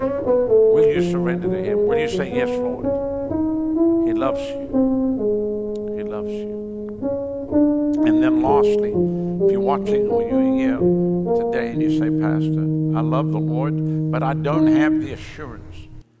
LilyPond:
\new Staff \with { instrumentName = "tuba" } { \time 4/4 \tempo 4 = 128 cis'8 b8 a4 f4 fis8 gis8 | ais8 fis8 b4 cis'4 dis'4 | e'4 cis'4 c'4 gis4~ | gis2. cis'4 |
d'4 dis'4 gis4 f4 | g4 gis8 ais8 c'4 f4 | ais4 dis2.~ | dis2. dis'4 | }